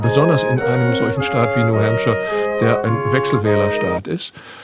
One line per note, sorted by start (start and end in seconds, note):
0.00 0.60 G#3
0.00 0.57 D#4
0.00 0.57 C5
0.00 0.56 G#5
0.56 0.85 A#3
0.56 1.16 A#4
0.56 2.29 C#5
0.56 1.14 F#5
0.85 1.14 C4
1.16 1.72 C#4
1.16 1.73 G#4
1.16 1.72 F5
1.72 2.30 F#3
1.72 2.27 A#4
1.72 2.83 D#5
2.27 2.87 G#3
2.27 2.56 G#4
2.27 2.87 C5
2.61 2.86 F#4
2.83 3.44 C#3
2.83 3.43 F4
2.83 3.44 G#4
2.83 3.40 C#5
3.44 3.98 G#3
3.44 3.98 D#4
3.44 3.71 C5
3.44 3.98 D#5
3.71 3.98 A#4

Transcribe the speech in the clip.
besonders in einem solchen Staat wie New Hampshire, der ein Wechselwählerstaat ist.